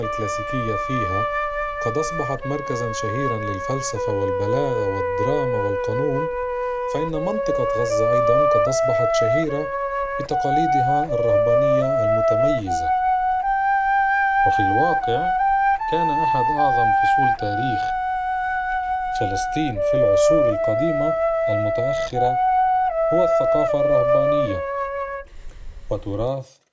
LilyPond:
\new Staff \with { instrumentName = "flute" } { \time 4/4 \tempo 4 = 76 d''2. cis''4~ | cis''4 b'2.~ | b'4 cis''4 d''4 e''4 | cis''4 fis''4 d''4 e''4 |
fis''4 g''2 fis''8 g''8 | a''4 g''4 fis''2~ | fis''4 d''4 e''2 | fis''4 e''4 d''4 cis''4 | }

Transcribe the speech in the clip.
الكلاسيكية فيها قد أصبحت مركزا شهيرا للفلسفة والبلاغة والدراما والقانون فإن منطقة غزة أيضا قد أصبحت شهيرة بتقاليدها الرهبانية المتميزة. وفي الواقع كان أحد أعظم فصول تاريخ فلسطين في العصور القديمة المتأخرة هو الثقافة الرهبانية وتراث